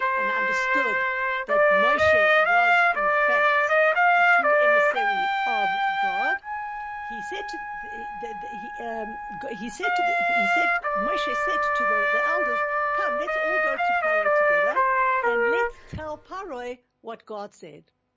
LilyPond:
\new Staff \with { instrumentName = "trumpet" } { \time 4/4 \tempo 4 = 122 c''2. d''4 | dis''4 f''4 d''4. dis''8 | f''4 d''4 g''2~ | g''4 gis''2.~ |
gis''1 | f''2 d''2~ | d''2. dis''4 | f''8 dis''8 d''4 c''4 ais'4 | }